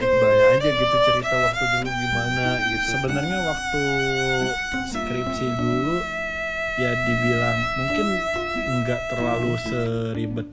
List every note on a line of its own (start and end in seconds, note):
0.00 0.60 C5
0.60 1.22 D5
1.23 1.53 E5
1.53 1.84 F5
1.84 3.07 G5
3.07 4.93 F#5
4.93 9.88 E5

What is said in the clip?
Iqbalnya aja gitu cerita waktu dulu gimana gitu Sebenarnya waktu skripsi dulu ya dibilang mungkin nggak terlalu seribet